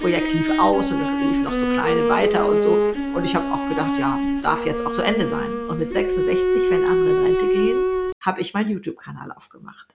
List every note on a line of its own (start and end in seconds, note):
0.00 0.73 D#4
0.73 1.47 C#4
1.48 1.83 B3
1.83 2.19 A#3
2.19 2.93 G#3
2.95 4.43 C#4
4.44 5.91 A#3
5.91 8.12 F#4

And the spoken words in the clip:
Projekt lief aus und dann lief noch so kleine weiter und so. Und ich habe auch gedacht, ja, darf jetzt auch zu Ende sein. Und mit 66, wenn andere in Rente gehen, habe ich meinen YouTube-Kanal aufgemacht.